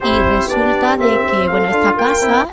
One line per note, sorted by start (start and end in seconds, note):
0.00 0.47 C4
0.00 0.51 E4
0.00 1.47 G4
0.00 0.48 C5
0.47 0.96 B3
0.47 0.97 D4
0.47 0.97 D5
0.97 1.24 A#3
0.97 1.71 C4
0.97 1.46 E5
1.26 1.49 C4
1.46 1.71 A3
1.46 1.97 A4
1.46 1.95 F5
1.71 1.95 D4
1.71 2.21 F4
1.97 2.20 A#3
1.97 2.45 A#4
1.97 2.45 G5
2.20 2.45 C4
2.20 2.45 E4